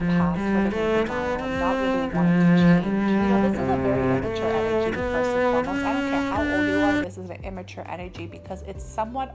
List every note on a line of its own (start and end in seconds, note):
0.00 0.34 F3
0.36 0.71 G3
0.71 1.06 A3
1.07 1.39 B3
1.39 2.10 C4
2.12 2.82 F3
2.82 3.53 G3
3.56 4.22 C3
4.22 4.93 A3
4.94 5.64 B3
5.64 6.35 C#4
6.36 7.04 D4